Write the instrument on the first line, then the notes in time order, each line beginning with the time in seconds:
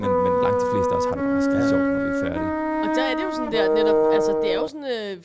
bassoon
0.00 B3
1.13 C#4
2.34 D#4
3.51 D#3